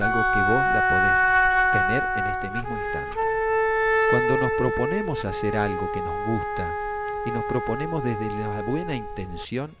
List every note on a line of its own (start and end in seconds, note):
0.00 2.63 F#4
2.63 3.15 G#4
3.15 5.24 A4
5.24 9.45 G#4